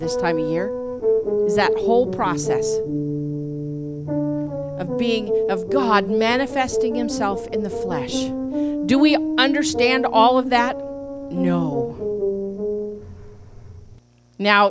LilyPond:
\new Staff \with { instrumentName = "tuba" } { \time 4/4 \tempo 4 = 148 b2~ b8 a8 gis4 | a8 g8 fis8 d8 a4 d4~ | d2 d'4 cis'4 | b4 a4 g4 a8 b8 |
cis'8 a8 d'8 c'8 ais8 a8 ais8 b8 | c'4 d'4 dis'2 | ais4 c'4 cis'2 | c'4 ais8 gis8 g4 gis4 | }